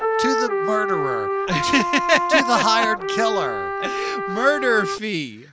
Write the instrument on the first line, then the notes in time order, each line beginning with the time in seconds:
trombone
0.00 A4
0.48 G4
1.50 F4
3.00 G4